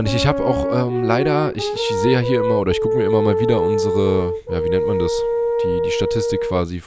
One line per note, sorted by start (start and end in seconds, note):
0.02 0.86 C#4
0.86 1.53 F#4
1.57 1.75 G#4
1.75 2.20 A#4
2.20 2.65 B4
2.66 4.44 A4
4.47 6.65 A#4